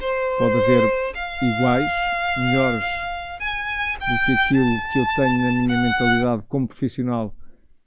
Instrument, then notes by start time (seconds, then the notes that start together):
violin
0.00 C5
1.14 F5
3.39 G#5
4.00 G5
4.53 A5
5.68 F#5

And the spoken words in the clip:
pode haver iguais, melhores do que aquilo que eu tenho na minha mentalidade como profissional